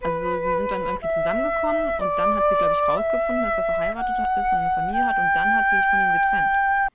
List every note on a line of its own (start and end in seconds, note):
0.00 0.99 B4
1.01 1.99 E5
2.00 2.96 D5
2.96 3.94 E5
3.95 4.92 F#5
4.92 6.89 G5